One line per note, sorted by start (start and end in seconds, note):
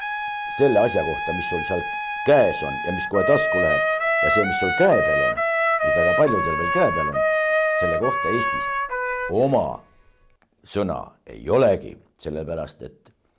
0.00 3.11 G#5
3.13 3.99 D#5
3.99 4.43 E5
4.43 4.88 F#5
4.90 5.35 D#5
5.36 5.79 E5
5.79 6.23 D#5
6.25 7.13 C#5
7.13 8.02 D#5
8.02 8.89 C#5
8.89 9.34 B4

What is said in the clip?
selle asja kohta, mis sul seal käes on ja mis kohe tasku läheb ja see, mis sul käe peal on mis väga paljudel veel käe peal on, selle kohta Eestis oma sõna ei olegi, sellepärast et